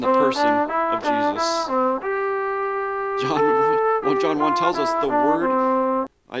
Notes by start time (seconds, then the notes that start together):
0.02 C4
0.34 D4
0.68 E4
1.03 D4
1.35 E4
1.67 C4
2.02 G4
3.35 A4
4.02 G4
4.39 F4
4.74 E4
5.08 D4
5.40 C4